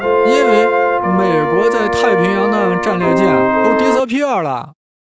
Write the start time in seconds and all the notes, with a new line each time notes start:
0.00 A3 F4 C5 F5
1.00 A#3 A#4 D5
3.00 C4 D#4 G4 C5
3.52 A4